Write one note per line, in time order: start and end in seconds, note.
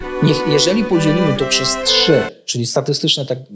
0.00 0.72 B3
0.00 0.91 D4
0.00 0.91 F#4
0.00 0.92 B4
0.72 0.80 A3
0.80 0.90 B3
0.90 1.37 G3
0.90 1.83 G4
0.90 1.37 B4
0.90 1.38 D5
1.39 1.84 C4
1.39 2.29 C5
1.39 1.85 E5
1.84 2.07 B3
1.84 2.29 A4
1.84 2.29 F#5
2.08 2.29 A3